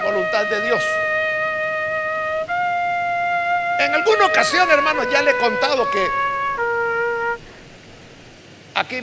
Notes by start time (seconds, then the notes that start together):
0.00 D#5
2.48 F5
4.10 D#5
4.50 C#5
4.92 B4
5.76 C#5
6.57 A#4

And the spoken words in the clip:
voluntad de Dios. En alguna ocasión, hermano, ya le he contado que aquí